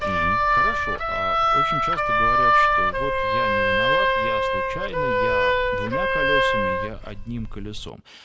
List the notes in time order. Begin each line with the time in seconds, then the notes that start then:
0.00 D5
0.98 E5
1.96 D5
2.92 C5
4.92 B4
5.90 C5